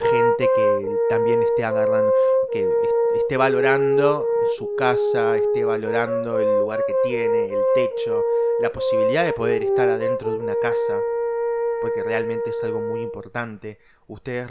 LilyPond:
\new Staff \with { instrumentName = "horn" } { \time 4/4 \tempo 4 = 144 ais'4 c''4 ais'2 | c''2 ais'2 | gis'2 ais'4 gis'4~ | gis'2 ais'8 cis''8 c''4 |
cis''8 c''8 ais'4 c''4 ais'4~ | ais'4 c''4 ais'8 gis'8 g'4 | c''8 a'8 ais'2.~ | ais'1 | }